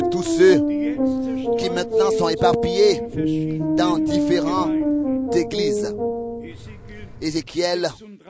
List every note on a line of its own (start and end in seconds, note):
0.00 0.24 F4
0.24 0.46 E4
0.46 0.94 D4
0.97 1.44 C4
1.44 1.90 A#3
1.90 2.38 A3
2.38 3.10 A#3
3.14 3.59 D#3
3.59 4.07 D#4
4.07 4.55 D4
4.56 4.80 D#4
4.80 5.03 D4
5.03 5.27 C4
5.27 5.51 A#3
5.51 5.98 G#3
5.98 6.46 A#3